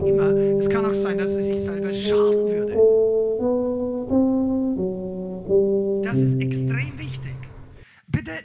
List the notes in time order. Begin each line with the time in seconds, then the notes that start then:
0.00 G3
2.02 G#3
2.74 A3
3.39 B3
4.09 C4
4.76 F#3
5.48 G3
6.11 C3